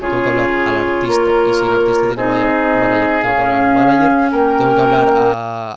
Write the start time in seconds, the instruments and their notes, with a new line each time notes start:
0.00 bassoon C#3, clarinet F4, oboe G#4, flute C#5
1.07 bassoon A#3, oboe A#4
2.15 bassoon C4, clarinet D#4, oboe G#4, flute D#5
3.23 bassoon C#4, clarinet C#4, flute F5
4.31 bassoon A#3, oboe A#4, flute G5